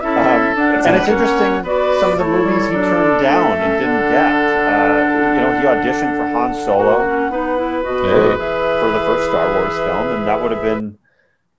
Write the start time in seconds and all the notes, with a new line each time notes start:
0.00 C#4 E4 A4 E5
0.55 D4 F#5
0.83 B4
1.06 A#3 C#4 C#5
1.62 B3 F#4 B4 D5
2.17 A3 E4 A4 C#5
2.42 G3
2.70 F#3 D4 D5
2.98 D3
3.27 A3 E5
3.54 C#4
3.79 D3 D4 F#5
6.75 A#3 F#4
7.05 C#4
7.29 B3 D#4 B4
7.56 E4
7.82 B2 F#4 D#5
8.37 E3 G#4 E5